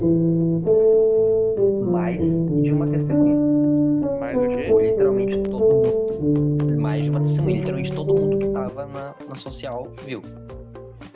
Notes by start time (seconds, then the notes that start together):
0.00 E3
0.64 A3
1.56 G3
1.85 F3
2.18 E3
2.48 D3
3.09 D4
4.01 C#4
4.33 B3
4.67 A3
4.96 G3
5.58 A3
6.19 D3
7.44 F#3
8.06 G3